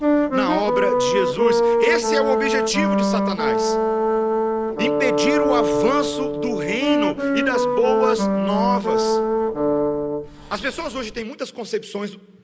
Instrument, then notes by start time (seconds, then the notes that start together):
bassoon
0.00 D4
0.30 C4
0.46 D#4
0.64 B3
1.37 A#3
2.01 A3
2.73 G3
3.36 A3
4.75 D3
6.78 D4
7.16 C#4
7.48 B3
7.81 A3
8.16 G3
8.82 A3
9.54 D3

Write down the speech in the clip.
na obra de Jesus. Esse é o objetivo de Satanás. impedir o avanço do reino e das boas novas. As pessoas hoje têm muitas concepções